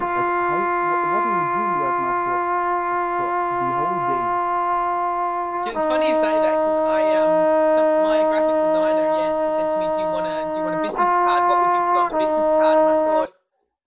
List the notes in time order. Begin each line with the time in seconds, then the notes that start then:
0.00 F4
5.74 D#4
10.97 F4
12.12 D#4